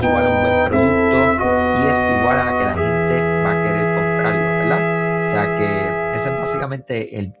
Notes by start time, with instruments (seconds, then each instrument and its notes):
0.00 tuba B3, trombone D#4, horn B4, trumpet G5
0.70 tuba C4, trombone E4, horn A4, trumpet E5
1.37 tuba B3, trombone F#4, horn B4, trumpet D#5
2.75 tuba E3, trombone G#4, trumpet E5